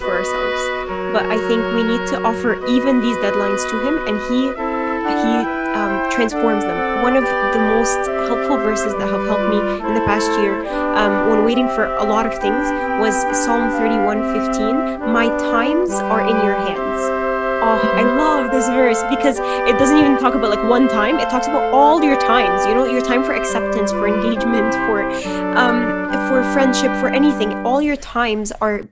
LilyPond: <<
  \new Staff \with { instrumentName = "flute" } { \time 4/4 \tempo 4 = 69 dis''4 cis''2 dis''4~ | dis''4~ dis''16 e''8 fis''8 g''4 fis''8.~ | fis''16 g''4 e''4 d''4 c''8.~ | c''16 d''4 e''4 g''4. f''16~ |
f''16 e''4 d''4 g''4 e''8.~ | e''4~ e''16 f''4 g''4 e''8.~ | e''16 f''4 g''4 e''8. d''4 | c''4 d''4 b'2 | }
  \new Staff \with { instrumentName = "oboe" } { \time 4/4 b'4 ais'2 b'4~ | b'4~ b'16 a'4 b'8 c''8 d''8.~ | d''4.~ d''16 c''8 b'4 a'8.~ | a'16 g'2.~ g'8.~ |
g'2~ g'16 b'4 c''8.~ | c''2~ c''16 d''4 c''8.~ | c''4~ c''16 d''4 c''4~ c''16 b'8 | g'4 a'4 g'2 | }
  \new Staff \with { instrumentName = "clarinet" } { \time 4/4 fis'1~ | fis'4~ fis'16 e'2 a'8.~ | a'16 g'2~ g'8 f'8 e'8.~ | e'16 d'4 c'4 d'8 c'8 d'8.~ |
d'16 c'4 d'4 g'4.~ g'16~ | g'4~ g'16 a'4 g'4.~ g'16~ | g'16 a'4 g'2~ g'16 f'8 | e'4 d'2. | }
  \new Staff \with { instrumentName = "bassoon" } { \time 4/4 b4 fis2 b4~ | b4~ b16 c'8 d'8 e'4 d'8 c'16~ | c'16 b4 c'4 g4 a8.~ | a16 b4 c'4 b4.~ b16~ |
b16 c'4 b4 g4 c'8.~ | c'16 b4 a4 b4 c'8.~ | c'16 a4 b4 c'8. g4 | c4 fis4 g2 | }
>>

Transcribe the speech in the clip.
for ourselves, but I think we need to offer even these deadlines to him, and he he um, transforms them. One of the most helpful verses that have helped me in the past year um, when waiting for a lot of things was Psalm 31 15. My times are in your hands. Oh, I love this verse because it doesn't even talk about like one time. It talks about all your times, you know, your time for acceptance, for engagement, for um for friendship, for anything. All your times are